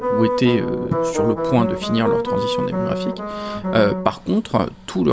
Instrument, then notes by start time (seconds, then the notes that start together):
bassoon
0.00 B3
0.42 B2
0.90 E3
1.13 D#3
1.35 E3
1.56 F#3
1.80 G#3
2.02 A#3
2.24 B3
2.70 F#3
3.16 G#3
3.62 F#3